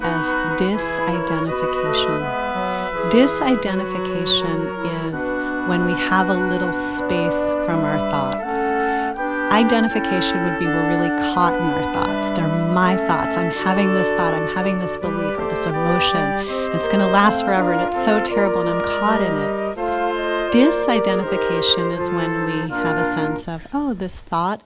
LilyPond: <<
  \new Staff \with { instrumentName = "flute" } { \time 4/4 \tempo 4 = 82 b'4. cis''8 dis''4 e''4~ | e''4 cis''2 b'4~ | b'4. d''4 e''4 fis''8~ | fis''8 g''2 fis''4.~ |
fis''8 e''2 d''4.~ | d''4. g''4 dis''4 f''8~ | f''4 d''4 dis''4 f''8 dis''8 | d''4 c''2 ais'4 | }
  \new Staff \with { instrumentName = "oboe" } { \time 4/4 fis'4 gis'8 ais'8 b'2~ | b'2 ais'4 fis'4~ | fis'2~ fis'8 b'4 a'8~ | a'8 g'4 a'2 b'8~ |
b'4. a'2~ a'8~ | a'8 b'8 c''8 d''4 c''4. | ais'8 a'8 ais'2 c''4~ | c''8 ais'4. a'4 f'4 | }
  \new Staff \with { instrumentName = "clarinet" } { \time 4/4 dis'4 e'4 fis'4 b4 | gis'4 fis'4. e'8 d'4~ | d'2.~ d'8 cis'8~ | cis'8 d'4 e'4 d'4.~ |
d'4. cis'4 fis'4.~ | fis'8 g'2. c'8 | f'2 g'4 f'4~ | f'8 g'16 gis'16 g'4 f'8 dis'8 d'4 | }
  \new Staff \with { instrumentName = "bassoon" } { \time 4/4 b4 e4 b8 a8 gis8 fis8 | e4 fis2 b,4~ | b,4. b4 g4 a8~ | a8 b4 cis'4 d'4 b8~ |
b8 g4 a4 d4.~ | d8 g8 a8 b8 g8 c'8 ais8 a8 | d'8 c'8 ais8 gis8 g4 a4 | ais4 dis4 f4 ais,4 | }
>>